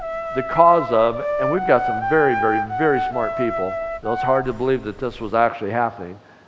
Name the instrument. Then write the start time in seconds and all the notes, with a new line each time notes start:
flute
0.00 E5
1.11 D5
1.55 F#5
2.00 G5
2.67 F#5
3.12 E5
4.02 F#5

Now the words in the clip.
the cause of, and we've got some very, very, very smart people, though it's hard to believe that this was actually happening,